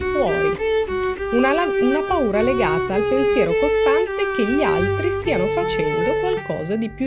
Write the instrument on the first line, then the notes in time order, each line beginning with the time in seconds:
violin
0.00 F#4
0.26 G4
0.58 A4
0.87 F#4
1.17 G4
2.32 F#4
2.92 G#4
3.48 A4
4.06 G4
5.25 A4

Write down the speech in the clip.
fuori, una, una, paura legata al pensiero costante che gli altri stiano facendo qualcosa di più